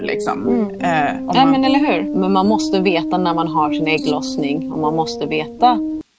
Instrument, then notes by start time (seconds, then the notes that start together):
tuba
0.00 G#3
0.43 G3
0.79 C4
1.63 D4
2.44 D#4
3.62 D4
4.01 C4
4.79 A#3
5.59 D#4